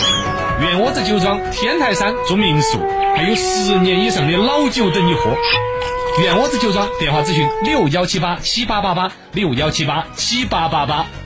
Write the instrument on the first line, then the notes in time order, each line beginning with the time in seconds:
flute
0.00 C#5
0.74 F#4
1.55 B4
2.37 A4
2.78 G4
3.18 F#4
4.32 B4
4.75 A#4
5.50 B4
7.12 A4